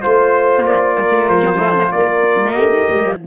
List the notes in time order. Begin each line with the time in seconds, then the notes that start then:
0.00 A3 F4 C5
0.64 A#3 D5
0.95 A#4
1.28 F3 C5
1.58 A4
1.91 A#3 A#4 D5
2.50 A3 G4 D#5
2.88 G3